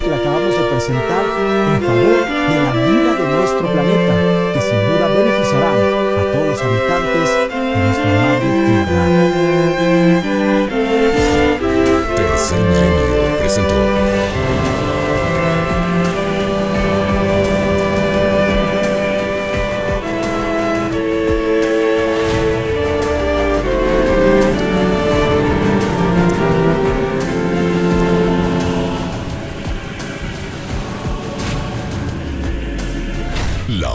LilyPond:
<<
  \new Staff \with { instrumentName = "violin" } { \time 4/4 \tempo 4 = 66 d''4 e''4 f''4 e''4 | d''2.~ d''16 e''8.~ | e''16 f''4 g''2~ g''8 f''16~ | f''8. e''4 d''2 e''16~ |
e''4.~ e''16 d''2~ d''16~ | d''2 e''4 cis''4~ | cis''4 d''4 c''4 d''4 | ais'2 a'2 | }
  \new Staff \with { instrumentName = "violin" } { \time 4/4 ais'2 c''8 d''4 c''8~ | c''4 b'2~ b'16 c''8 b'16~ | b'16 c''4. b'8 c''4 b'8 a'16~ | a'8. g'8 c''4. b'4 c''16~ |
c''4.~ c''16 b'2~ b'16~ | b'2. a'4~ | a'4. g'8 fis'8 g'8 a'4~ | a'8 g'16 f'16 g'4 f'2 | }
  \new Staff \with { instrumentName = "viola" } { \time 4/4 f'4 g'4 f'8 d'8 e'8 g'8 | a'4 g'2.~ | g'16 c'8 d'8 e'8 f'4 e'8 d'8 c'16~ | c'16 d'8 e'8 f'16 g'16 a'4 g'4~ g'16~ |
g'1~ | g'2 e'2~ | e'4 d'4 dis'4 d'4~ | d'4 c'2. | }
  \new Staff \with { instrumentName = "cello" } { \time 4/4 ais4 a8 g8 a8 b8 c'4 | f4 g2~ g16 c'8.~ | c'16 a4 g8 f8 e8 f8 g8 a16~ | a16 b8 c'8 a8 f8 d8 g4 c16~ |
c16 d8 e8 f8 g2~ g16~ | g2 gis4 a4~ | a4 ais4 a8 g8 fis8 d8 | g8 f8 e8 c8 f2 | }
>>